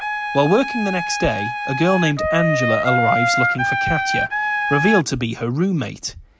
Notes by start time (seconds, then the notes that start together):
0.00 G#5
2.16 D#5
2.84 F5
3.57 G5
4.30 G#5